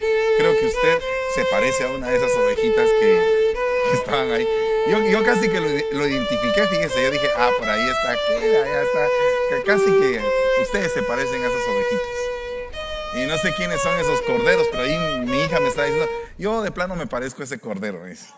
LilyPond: \new Staff \with { instrumentName = "violin" } { \time 4/4 \tempo 4 = 118 a'4. b'8 c''2 | b'4 a'2 b'4 | a'1 | d''4. c''8 d''8 b'8 e''4 |
d''8 a'8 b'2 g'4 | c''4 b'2.~ | b'4 dis''2 cis''8 b'8 | ais'4 dis''4 cis''8 b'8 ais'4 | }